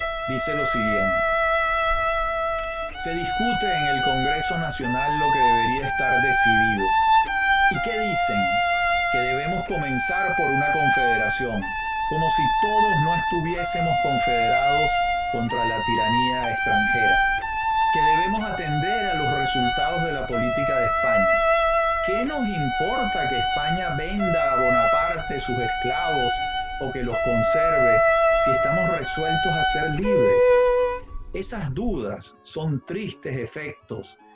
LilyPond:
\new Staff \with { instrumentName = "violin" } { \time 4/4 \tempo 4 = 62 e''2. fis''4~ | fis''4 a''4 g''4 a''8 g''8 | f''2 g''2 | a''2 f''2 |
ais''4 g''4 a''4 fis''4~ | fis''4 e''2 fis''4~ | fis''4 e''4 fis''2 | e''2 fis''4 b'4 | }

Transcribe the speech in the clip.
Dice lo siguiente se discute en el Congreso Nacional lo que debería estar decidido. ¿Y qué dicen? que debemos comenzar por una confederación, como si todos no estuviésemos confederados contra la tiranía extranjera, que debemos atender a los resultados de la política de España. ¿Qué nos importa que España venda a Bonaparte sus esclavos o que los conserve si estamos resueltos a ser libres? Esas dudas son tristes efectos